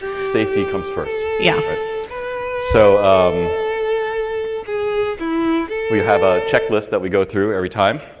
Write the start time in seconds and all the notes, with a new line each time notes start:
0.00 G4
1.03 A4
2.08 B4
3.09 A4
4.66 G#4
5.19 E4
5.68 A4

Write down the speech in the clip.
safety comes first. Yeah. Right? So um, we have a checklist that we go through every time.